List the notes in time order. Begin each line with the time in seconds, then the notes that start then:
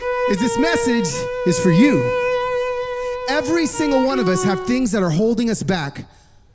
0.00 B4
0.36 A#4
1.10 B4
3.71 A#4
4.10 F#4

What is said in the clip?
is this message is for you. Every single one of us have things that are holding us back